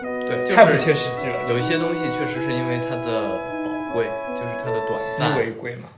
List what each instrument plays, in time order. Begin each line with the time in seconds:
0.00 tuba B3, trombone B3, horn F#4, trumpet D#5
0.78 trombone F#4, horn B4
1.16 tuba C#4, trumpet E5
1.58 tuba D#4, trumpet F#5
2.32 trombone E4, tuba E4, trumpet G#5
3.48 tuba D#4
3.87 tuba C#4, horn C#5
4.26 tuba B3
4.63 tuba A3, trumpet A5